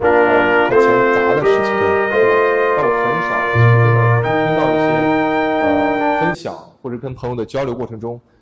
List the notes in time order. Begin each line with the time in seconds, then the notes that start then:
0.00 A#3 D4 F4 A#4
0.69 A3 C4 C5
1.40 G3 G4 A#4 D#5
2.10 A3 F4 C5
2.81 A#3 A#4 D5
3.53 A#2
4.22 D#3 D#4 G5
4.96 D#4
5.61 D4
5.99 D4